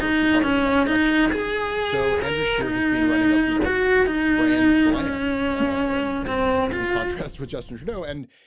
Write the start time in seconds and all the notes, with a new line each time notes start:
0.00 D#4
0.43 C#4
0.87 D#4
1.32 G#4
2.21 A#4
2.61 D#4
3.64 F#4
4.06 D#4
4.93 C#4
6.26 C4
6.72 F4